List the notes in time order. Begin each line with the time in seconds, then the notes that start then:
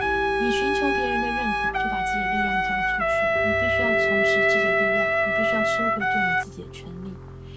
0.00 G#5
1.73 F#5
3.00 E5
6.00 F#5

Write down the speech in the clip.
你寻求别人的认可，就把自己的力量交出去了。你必须要重拾自己的力量，你必须要收回做你自己的权利。